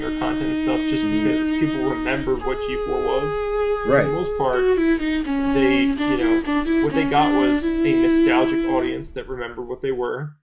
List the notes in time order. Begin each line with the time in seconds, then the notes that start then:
0.00 D#4
2.40 G#4
4.53 F#4
4.77 E4
4.99 D#4
5.25 C#4
5.98 D4
6.19 E4
6.46 D4
6.65 E4
6.90 C#4
7.17 D4
7.62 E4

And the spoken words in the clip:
their content and stuff just Mhm. because people remembered what G4 was. For Right. the most part, they, you know, what they got was a nostalgic audience that remembered what they were,